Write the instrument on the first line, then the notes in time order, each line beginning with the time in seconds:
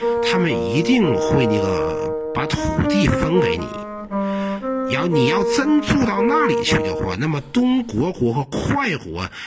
bassoon
0.00 A#3
0.46 A#2
1.00 D#3
2.55 D#4
2.81 D4
3.07 C4
3.32 A#3
3.55 G#3
4.10 G3
4.60 C4
5.10 A#3
5.61 G#3
6.15 A#3
6.65 D#3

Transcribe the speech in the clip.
他们一定会那个把土地分给你。要你要真住到那里去的话，那么东国国和快国